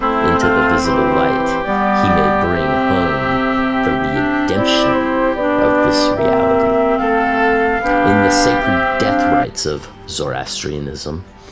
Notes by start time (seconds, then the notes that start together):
0.00 A3 C4 E4 C5
0.40 F4
0.82 E3 G4
1.64 G3 B3 D5
2.44 C4 E5
2.51 C3
4.12 D4
4.53 C4 E4 D5
4.93 C5
5.35 B3 D4 D5
6.16 A#3 C4 E5
6.98 A3 A4 F5
7.81 B3 D4 G4
8.61 C4 E5
9.03 D4 F5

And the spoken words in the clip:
into the visible light, he may bring home the redemption of this reality. In the sacred death rites of Zoroastrianism,